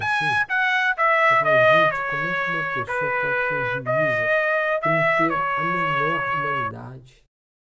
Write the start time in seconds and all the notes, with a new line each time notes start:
0.00 G#5
0.48 F#5
0.97 E5
1.44 D#5
1.91 C#5
2.87 B4
3.85 D#5
4.81 E5
5.29 C#5